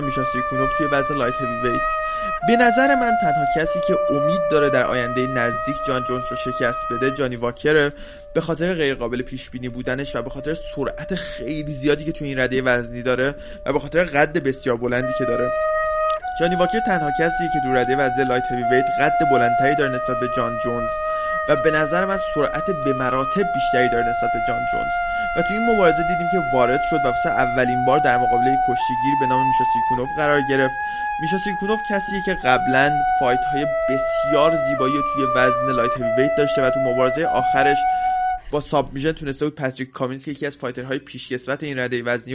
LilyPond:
\new Staff \with { instrumentName = "flute" } { \time 4/4 \tempo 4 = 50 d''4 dis''4 f''4 d''4 | dis''2 d''2~ | d''1~ | d''8 dis''4 fis''2 f''8~ |
f''8 dis''2. f''8~ | f''2. fis''4 | a''4 gis''2 fis''4 | e''4 d''4 e''4 fis''4 | }